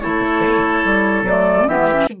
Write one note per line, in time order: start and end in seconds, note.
0.00 0.84 A3
0.00 1.25 E4
0.00 1.68 A4
0.00 1.25 C#5
0.84 1.23 G3
1.23 1.64 F#3
1.23 1.68 A3
1.23 1.68 D5
1.67 2.07 E3
1.67 1.89 B3
1.67 2.07 G4
1.67 2.07 E5
1.91 2.07 C#4